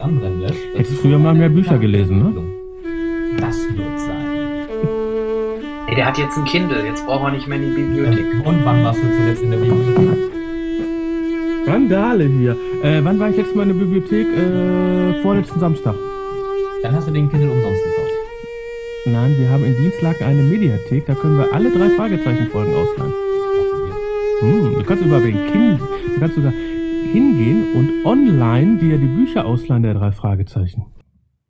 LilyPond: \new Staff \with { instrumentName = "viola" } { \time 4/4 \tempo 4 = 64 fis'2. e'4 | d'4 a4 d'2 | e'4 d'8 e'8 fis'4 e'4~ | e'4 fis'2 e'8 d'8~ |
d'8 g'2 a'4 ais'8~ | ais'2~ ais'8 g'8 f'8 dis'8 | gis'8 g'4 gis'4 f'8 d'8 g'16 f'16 | e'1 | }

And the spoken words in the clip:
anbrennen lässt. Das Hättest früher mal mehr Bücher gelesen, ne? Das wird sein. Ey, der hat jetzt ein Kindle, jetzt braucht er nicht mehr in die Bibliothek. Ähm, und wann warst du zuletzt in der Bibliothek? Randale hier. Äh, wann war ich letztes Mal in der Bibliothek? Äh, vorletzten Samstag. Dann hast du den Kindle umsonst gekauft. Nein, wir haben in Dienstlaken eine Mediathek, da können wir alle drei Fragezeichen-Folgen ausleihen. Affiliiert. Hm, du kannst über den Kind, du kannst sogar hingehen und online dir die Bücher ausleihen der drei Fragezeichen.